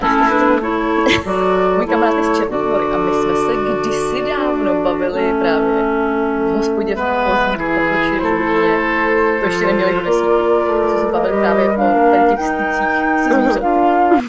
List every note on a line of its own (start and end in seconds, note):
0.00 1.21 A3
0.00 0.29 C#4
0.00 0.60 E4
0.00 0.28 A4
0.28 0.60 D4
0.28 0.59 B4
0.60 1.23 E4
0.60 6.94 A4
0.60 1.24 C#5
1.24 1.86 F#3
1.24 1.84 F#4
1.24 1.87 D5
1.84 2.47 A3
1.84 2.46 E4
1.84 2.50 C#5
2.47 4.32 D3
2.47 5.11 F#4
2.47 5.12 D5
4.35 5.12 D4
5.12 6.96 A3
5.12 6.95 C#4
5.12 8.18 E5
6.95 7.56 G#3
6.95 7.55 B3
6.95 7.57 B4
7.55 8.18 E3
7.55 9.40 E4
7.55 8.21 G#4
8.18 9.44 A3
8.18 10.07 A4
8.18 10.03 C5
9.40 10.04 F3
9.40 11.10 F4
10.04 10.66 A#3
10.04 14.20 A#4
10.04 11.12 D5
10.66 11.28 A3
11.10 11.26 A#3
11.10 11.76 D#5
11.28 11.92 G3
11.28 11.74 G4
11.75 12.37 D4
11.75 12.35 F5
11.92 12.38 A#3
12.35 13.60 D#4
12.35 13.62 D#4
12.35 13.59 G5
13.60 14.20 D4
13.60 14.20 F4
13.60 14.20 F5